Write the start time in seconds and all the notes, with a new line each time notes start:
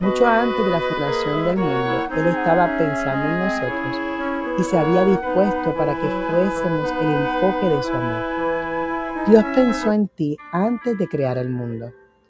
0.00 B2 F#4 B4 D#5
0.51 B3
1.02 A#3 G#4
1.30 G#3 E5
1.55 A#3 F#4 C#5 F#5
1.84 E4
2.07 C4 D#4 G#4 G#5
2.34 F#5
2.60 C#4 E5
2.87 C#4
3.10 G#3 D#5
3.38 C4
3.63 C#3 E4 C#5
4.17 C#4
4.43 B3
4.66 A#3 C#5 F#5
5.21 B3 D#4 B4
5.73 E3 E4 G#5
6.01 F#3
6.26 G#3
6.53 E3
6.78 B3 D#4 F#5
7.82 E4 G#5
8.36 E3
8.87 E4
9.14 D#4
9.37 C#4 E5
9.64 C4 D#4
9.79 B3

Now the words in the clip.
mucho antes de la fundación del mundo, Él estaba pensando en nosotros y se había dispuesto para que fuésemos el enfoque de su amor. Dios pensó en ti antes de crear el mundo.